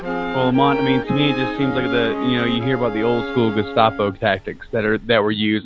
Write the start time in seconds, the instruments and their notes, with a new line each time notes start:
0.00 bassoon F3, viola C4, saxophone G#4, oboe F5
0.52 bassoon A#3, viola C#4, saxophone A#4, oboe G5
1.02 bassoon C4, viola D#4, saxophone G#4, oboe G#5
1.55 bassoon C#4, oboe F5
1.83 viola C#4
2.04 bassoon G#3, oboe D#5
2.34 viola C4
2.56 bassoon C#3, viola C#4, oboe F5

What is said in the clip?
Well, Lamont, I mean, to me, it just seems like the you know you hear about the old school Gestapo tactics that are that were used.